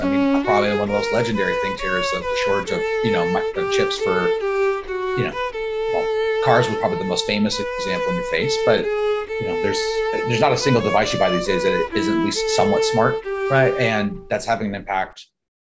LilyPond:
\new Staff \with { instrumentName = "violin" } { \time 4/4 \tempo 4 = 136 cis'4 fis'8 gis'8 ais'4 b'4 | cis''4 b'4 a'2 | g'4 a'4 g'4 fis'4 | b'8 a'2.~ a'8~ |
a'4 b'2 a'4 | gis'4 a'2. | b'8 cis''8 d''4 b'4 e'4 | a'2 g'2 | }